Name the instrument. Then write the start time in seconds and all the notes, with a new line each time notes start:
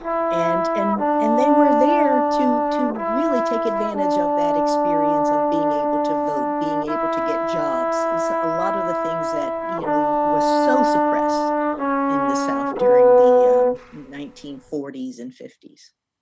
trombone
0.00 E4
0.97 D4
2.95 E4
3.93 D4
6.87 E4
9.85 D4
11.77 C#4
12.76 B3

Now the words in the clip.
And and and they were there to to really take advantage of that experience of being able to vote being able to get jobs. Is a lot of the things that you know was so suppressed in the south during the um, 1940s and 50s